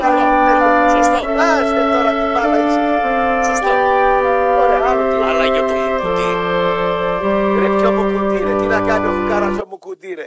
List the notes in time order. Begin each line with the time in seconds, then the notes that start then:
0.00 B3 D4 D5 G5
0.59 F5
1.20 C#4 A4 E5
2.41 D4 D5 F5
3.02 C4
3.61 B3 G4 G5
4.23 F5
4.79 C4 C5 E5
5.98 F3 A4 D5
7.20 G3 G4
8.40 G2 B4
9.01 F4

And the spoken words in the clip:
βγάζει στην Σωστό. έξοδο. Σωστό. Άστε τώρα την μπάλα ήσυχη. Σωστό. Ωραία, άλλο τι έχει. Αλλά για το Μουκουτί, Ρε, ποιο μου κουντί, ρε. Τι να κάνει ο Φουκάρας ο μου κουντί, ρε.